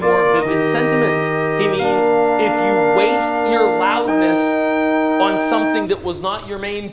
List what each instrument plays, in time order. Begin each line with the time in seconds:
0.00 tuba A#3, trombone F4, horn A#4, trumpet D5
0.40 tuba D#3, trombone G4, trumpet D#5
1.78 tuba A#3, trombone D4, trumpet F5
4.04 tuba D#4, trombone D#4, trumpet G5